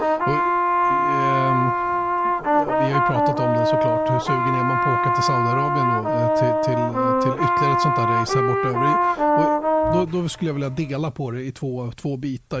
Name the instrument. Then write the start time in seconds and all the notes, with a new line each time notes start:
trombone
0.00 D#4
0.20 F4
2.45 D4
2.68 D#4
2.92 F4
3.14 D4
3.35 D#4
4.26 F4
6.03 D#4
6.92 C4
7.37 F4
8.28 G4
8.74 F4
9.17 D4
9.61 D#4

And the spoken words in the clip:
och, eh, vi har ju pratat om det såklart. Hur sugen är man på att åka till Saudiarabien då eh, till, till, till ytterligare ett sånt där race här bortöver. Och då, då skulle jag vilja dela på det i två, två bitar.